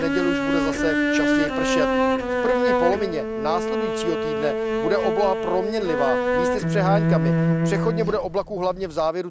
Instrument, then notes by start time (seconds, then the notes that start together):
cello
0.00 C#4
0.76 D4
1.48 C4
2.20 B3
2.95 A3
5.85 B3
6.62 E3